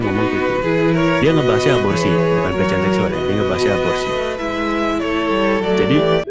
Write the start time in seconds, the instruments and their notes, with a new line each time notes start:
0.00 cello B3, viola D#4, violin F#4 B4
0.62 cello E3, viola E4, violin G#4
0.92 violin A#4 C#5
1.24 cello B2, viola F#4, violin B4 D#5
1.87 cello E3, viola G#4, violin C#5
2.49 cello F#3, viola F#4, violin A#4
3.09 cello B2, violin B4 D#5
3.73 cello B3
4.08 cello A3
4.38 cello G#3, viola E4, violin E5
4.99 cello A3, violin A4 C#5
5.30 cello G3
5.60 cello F#3, viola A3, violin D5
5.92 cello E3, violin G4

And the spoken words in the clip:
ngomong kayak gini. Dia ngebahasnya aborsi, bukan pelecehan seksual ya, dia ngebahasnya aborsi. Jadi